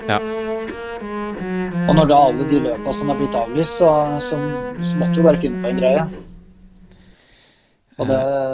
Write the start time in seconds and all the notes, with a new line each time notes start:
0.00 A3
0.70 A#3
1.00 G#3
1.40 F#3
1.71 F3
2.05 D#3
2.75 G#3
3.42 A#3
4.06 B3
4.76 F3
5.44 F#3